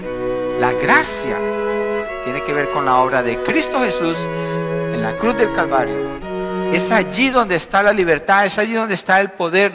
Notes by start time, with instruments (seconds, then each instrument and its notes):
0.00 cello B2, viola D#4, violin F#4 B4
1.02 cello G#3, viola G#4, violin B4 E5
2.05 cello A#3, viola F#4, violin C#5
3.09 cello B3, violin B4 D#5
4.13 cello E3, viola G#4, violin C#5
5.17 cello C#3, viola E4, violin A#4
5.70 violin G#4
6.20 cello F#3, viola F#4, violin A#4 D#5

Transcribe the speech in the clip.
La gracia tiene que ver con la obra de Cristo Jesús en la cruz del Calvario es allí donde está la libertad, es allí donde está el poder.